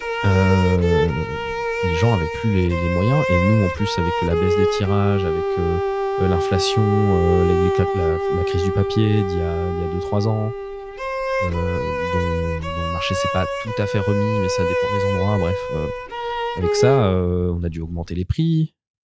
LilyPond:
\new Staff \with { instrumentName = "violin" } { \time 4/4 \tempo 4 = 112 ais'4. a'8 ais'2~ | ais'4 c''2 ais'4 | gis'4 g'2.~ | g'1~ |
g'1~ | g'8 c''4 b'2 cis''8~ | cis''4. b'2~ b'8~ | b'2 ais'4 gis'4 | }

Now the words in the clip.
Les gens avaient plus les, moyens et nous en plus avec la baisse des tirages, avec l'inflation, la, crise du papier d'il y a d'il y a deux trois ans, dont, dont le marché s'est pas tout à fait remis, mais ça dépend des endroits. Bref, avec ça, euh, on a dû augmenter les prix.